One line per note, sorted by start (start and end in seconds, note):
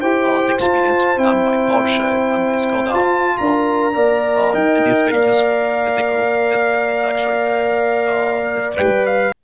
0.00 0.60 E4
0.00 0.58 G4
0.00 3.35 C5
0.00 0.58 G5
0.58 1.17 F4
0.58 1.18 A5
1.17 2.92 C4
1.17 2.90 E4
1.17 2.93 G5
2.90 3.92 F4
2.90 3.38 F4
2.90 3.37 A5
3.37 3.95 D4
3.37 3.95 A#4
3.37 4.54 A#5
3.93 4.53 A#3
3.93 8.74 A#4
3.93 4.52 D5
4.52 5.11 D#4
4.52 5.10 D#5
4.52 5.10 G5
5.10 8.75 A#3
5.10 9.32 D5
5.10 8.74 F5
8.74 9.32 G3
8.74 9.32 B4
8.74 9.06 G5
9.06 9.32 F5